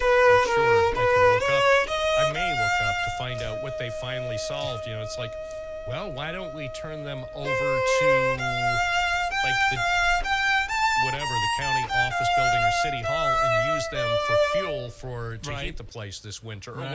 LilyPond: \new Staff \with { instrumentName = "violin" } { \time 4/4 \tempo 4 = 129 b'4 ais'4 b'4 cis''4 | dis''4 f''2 dis''4~ | dis''1~ | dis''1 |
c''2 f''2 | g''4 f''4 g''4 a''4 | ais''4 a''8 g''8 f''2 | e''2 d''2 | }